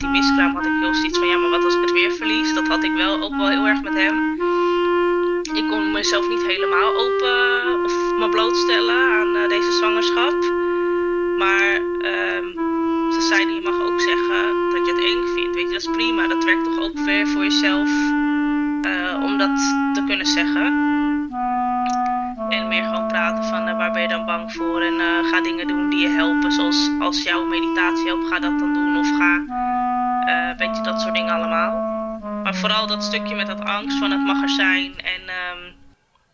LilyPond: \new Staff \with { instrumentName = "clarinet" } { \time 4/4 \tempo 4 = 55 cis'8 dis'8 f'4 dis'4 cis'8 dis'8 | f'4 dis'8 f'8 g'4 f'4~ | f'2.~ f'8 e'8~ | e'8 f'2 e'4 d'8~ |
d'4. cis'4 d'4 b8~ | b8 a2 e'4 d'8~ | d'4 e'4 d'4 b4 | a4. gis16 fis16 gis4 cis'4 | }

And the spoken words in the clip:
die miskraam had ik heel zoiets van ja, maar wat als ik het weer verlies? Dat had ik wel ook wel heel erg met hem. Ik kon mezelf niet helemaal open of me blootstellen aan uh, deze zwangerschap. Maar um, ze zeiden je mag ook zeggen dat je het eng vindt. Weet je, dat is prima. Dat werkt toch ook weer voor jezelf uh, om dat te kunnen zeggen. En meer gewoon praten van waar ben je dan bang voor. En ga dingen doen die je helpen. Zoals als jouw meditatie helpt, ga dat dan doen. Of ga, weet je, dat soort dingen allemaal. Maar vooral dat stukje met dat angst van het mag er zijn. En um,